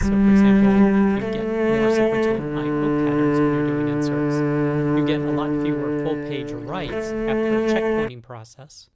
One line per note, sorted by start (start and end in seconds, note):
0.02 1.20 G3
1.20 2.38 A3
2.38 6.88 D3
6.91 8.08 A3